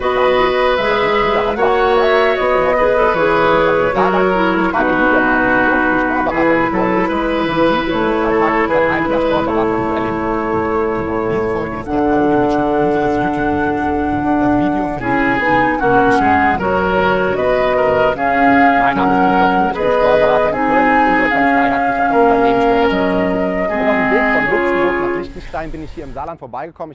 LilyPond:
<<
  \new Staff \with { instrumentName = "flute" } { \time 4/4 \tempo 4 = 76 dis''4 e''4 fis''8 e''8 dis''4 | cis''2 b'2~ | b'2 cis''4 b'4 | cis''2. fis''4~ |
fis''2. gis''4 | fis''4 cis''4 dis''4 f''4 | fis''4 dis''4 gis''4 f''4~ | f''4 dis''2 cis''4 | }
  \new Staff \with { instrumentName = "oboe" } { \time 4/4 b'2 cis''4. b'8~ | b'4 ais'4 fis'2 | gis'8 a'8 b'4. a'8 gis'8 b'8 | a'1~ |
a'2. gis'4 | fis'8 gis'8 ais'4 b'8 ais'8 gis'4 | ais'4 b'4 gis'2 | ais'2 gis'2 | }
  \new Staff \with { instrumentName = "clarinet" } { \time 4/4 fis'4 gis'4 fis'4. gis'16 a'16 | gis'4 fis'8 e'8 dis'2 | e'1~ | e'2. d'4~ |
d'2. e'8 dis'8 | cis'4 fis'2 cis'4~ | cis'4 gis'4 dis'4 cis'4~ | cis'2 c'4 f'4 | }
  \new Staff \with { instrumentName = "bassoon" } { \time 4/4 b4 gis4 ais4 b4 | e4 fis4 b,2 | e8 fis8 gis8 e8 a4 e8 gis8 | a2 a,4 d4~ |
d2 d'4 cis'8 b8 | ais8 gis8 fis4 b4 cis'4 | fis4 b4 c'4 cis'4 | ais4 fis4 gis4 cis4 | }
>>